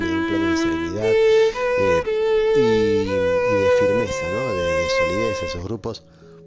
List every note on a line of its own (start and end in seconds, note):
0.00 0.99 E4
1.01 1.52 A4
1.53 2.04 B4
2.05 3.05 A4
3.05 4.06 B4
4.06 5.58 C5